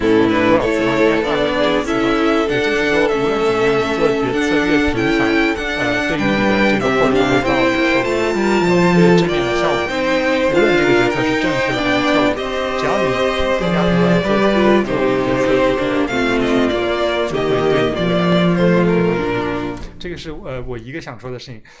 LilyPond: <<
  \new Staff \with { instrumentName = "violin" } { \time 4/4 \tempo 4 = 97 a'8 b'8 cis''4 d''4 e''4 | fis''4 e''2 fis''4 | g''4 fis''4 g''4 e''8 f''8 | g''4 a''2 g''4~ |
g''4 f''4 g''2 | dis''2 d''2 | c''2 f''8 dis''8 d''4 | dis''4 d''4 c''8 ais'4. | }
  \new Staff \with { instrumentName = "violin" } { \time 4/4 e'4 a'4. gis'8 a'4~ | a'1~ | a'2 b'4 g'4 | c''4. ais'8 c''8 a'8 d''4 |
c''4. ais'4 c''8 d''4 | c''2. b'4 | g'2 f'2 | g'4 f'2. | }
  \new Staff \with { instrumentName = "viola" } { \time 4/4 cis'8 d'8 e'4 d'4 e'4 | d'4 cis'2 d'4 | e'4 d'2 c'8 d'8 | e'4 f'2. |
dis'4 f'4 dis'4 d'4 | g'2 gis'4 g'8 f'8 | dis'4. d'8 c'4 ais4~ | ais2 a4 d'4 | }
  \new Staff \with { instrumentName = "cello" } { \time 4/4 a,4 a4 b4 cis'4 | d'4 a2 d'4 | cis'4 d'4 g4 c4 | c'8 ais8 a8 g8 f4 ais4 |
c'4 d'4 dis'4 b4 | c'2 f4 g4 | c4 c'8 ais8 a4 ais4 | dis4 f2 ais,4 | }
>>